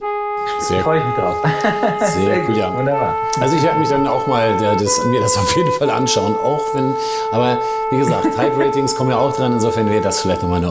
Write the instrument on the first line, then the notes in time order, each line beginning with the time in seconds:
saxophone
0.00 G#4
2.89 A4
4.83 B4
5.81 A4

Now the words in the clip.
Sehr freue ich mich drauf. Sehr, Sehr gut, ja. Wunderbar. Also ich werde mich dann auch mal der, das, mir das auf jeden Fall anschauen, auch wenn, aber wie gesagt, Type Ratings kommen ja auch dran, insofern wäre das vielleicht nochmal eine